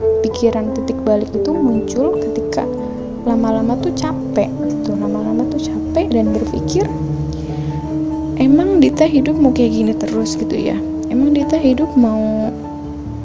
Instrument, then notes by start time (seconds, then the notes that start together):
tuba
0.00 A3
0.32 B3
0.65 C4
1.32 G3
1.98 A3
2.59 B3
3.26 C4
4.56 D4
5.21 D#4
6.53 D#3
7.83 D#4
8.47 D4
9.16 D#4